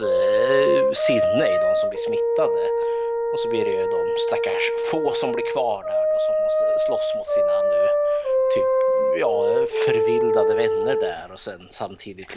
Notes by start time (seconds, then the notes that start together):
0.00 C5
0.96 D#5
1.94 A#4
5.82 D#5
7.27 D5
8.24 C5
9.22 A#4
9.70 A4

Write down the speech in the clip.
eh, sinne, i de som blir smittade. Och så blir det ju de stackars få som blir kvar där då som måste slåss mot sina nu typ ja, förvildade vänner där och sen samtidigt